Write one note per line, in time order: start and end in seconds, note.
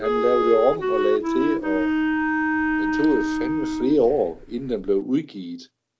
0.00 0.78 G#4
0.78 1.18 F#4
1.20 1.60 E4
1.60 4.00 D#4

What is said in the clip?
Han lavede jo om og lagde til, og den tog jo fandme flere år, inden den blev udgivet.